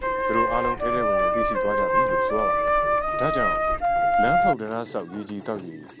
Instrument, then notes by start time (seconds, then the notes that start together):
flute
0.01 C5
0.79 D5
1.54 C5
2.29 D5
3.01 D#5
3.80 F5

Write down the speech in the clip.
သူတို့အားလုံးထဲထဲဝင်ဝင်သိရှိသွားကြပြီလို့ဆိုရပါမယ်ဒါကြောင့်လမ်းဖောက်တရားဆောက်ရေးကြီးတောက်ရေး